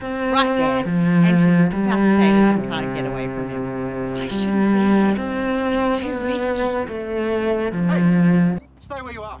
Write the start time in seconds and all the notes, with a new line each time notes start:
0.00 C4
0.85 F3
1.72 G3
2.57 C3
4.30 G3
5.17 C4
6.01 B3
6.87 A3
7.71 F3